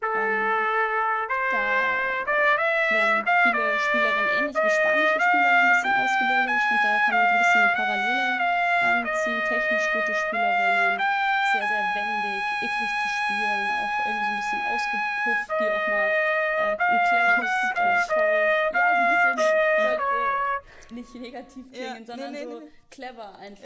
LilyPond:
\new Staff \with { instrumentName = "trumpet" } { \time 4/4 \tempo 4 = 93 a'2 c''4. d''8 | e''4 f''8 d''4. dis''4 | f''4 g''4 gis''4 f''4 | fis''4 f''4 dis''2 |
f''4 g''4 gis''2~ | gis''1 | dis''2 f''4 fis''8 f''8 | dis''4 f''4 dis''4 cis''4 | }